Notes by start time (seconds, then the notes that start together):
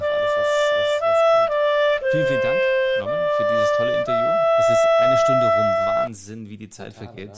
0.00 D5
1.00 E5
1.48 D5
2.01 C5
3.04 D5
4.05 E5